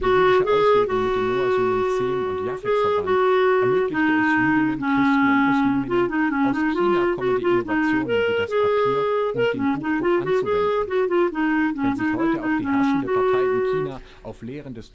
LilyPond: \new Staff \with { instrumentName = "clarinet" } { \time 4/4 \tempo 4 = 138 fis'4 gis'4 fis'2~ | fis'2 gis'4 fis'4~ | fis'4 dis'2 cis'4~ | cis'4. f'8 dis'8 cis'8 dis'8 f'8~ |
f'8 fis'8 f'8 dis'4 ais'4 gis'8~ | gis'4. ais'8 cis'8 dis'8 f'8 fis'8 | gis'4 fis'8 f'8 dis'4 cis'8 dis'8 | e'8 dis'8 cis'4 fis'2 | }